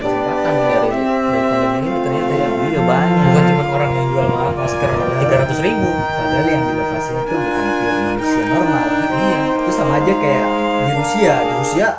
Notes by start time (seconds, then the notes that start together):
0.00 B3 D4 G4 D5
0.89 C4 E5
1.83 A3 F4 F5
2.72 F3 F4 A4
3.59 A#3
3.67 A#4
4.54 D5 G#5
4.99 G5
5.43 D#3 D#4 A#4
7.26 D4 F4 G#5
8.18 D#4 G5
8.63 D4
9.09 C4 C5
9.55 A#3
10.00 G#3 F5
10.89 A#3 D4 A#4
11.35 G#4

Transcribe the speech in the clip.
kesempatan ya dari dari pandemi ini ternyata ya. iya banyak Bukan cuma orang yang jual ma- masker tiga ratus ribu. padahal yang dilepasin itu bukan pure manusia normal Iya. itu sama aja kayak di Rusia di Rusia